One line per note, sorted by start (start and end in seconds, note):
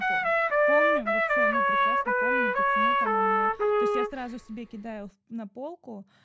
0.00 0.24 F#5
0.24 0.49 E5
0.50 1.01 D5
1.06 1.28 E5
1.28 1.52 D5
1.52 2.03 C#5
2.05 2.54 B4
2.54 3.05 C#5
3.05 3.56 A4
3.60 4.11 G#4